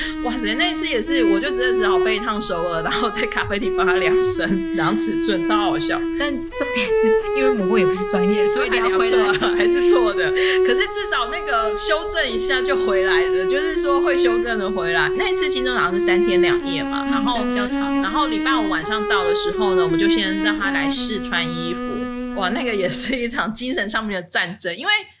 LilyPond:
\new Staff \with { instrumentName = "viola" } { \time 4/4 \tempo 4 = 83 dis'4. e'8 fis'4 gis'4~ | gis'4 fis'4 e'2~ | e'4 b'8 a'8 gis'8 fis'8 gis'4 | fis'4 f'4 fis'4 gis'4~ |
gis'4 fis'2 f'4 | fis'2 f'4 cis'4 | b8 cis'8 dis'4 gis'4 fis'8 e'8 | dis'8 cis'8 b2. | }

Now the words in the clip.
哇塞，那一次也是，我就真的只好飞一趟首尔，然后在咖啡厅帮他量身、量尺寸，超好笑。但重点是因为蘑菇也不是专业，所以量 错了还是错的。可是至少那个修正一下就回来了，就是说会修正的回来。那一次金钟好像是三天两夜嘛，然后比较长。然后礼拜五晚上到的时候呢，我们就先让他来试穿衣服。哇，那个也是一场精神上面的战争，因为